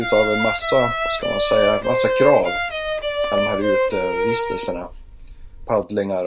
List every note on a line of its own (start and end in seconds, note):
0.00 0.60 F5
0.61 1.21 E5
1.21 1.81 D5
1.83 2.43 C5
2.44 2.70 F5
2.70 3.00 D#5
3.02 3.61 D5
3.61 3.90 C5
3.90 4.80 A#4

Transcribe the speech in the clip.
utav en massa, vad ska man säga, massa krav. De här utevistelserna, paddlingar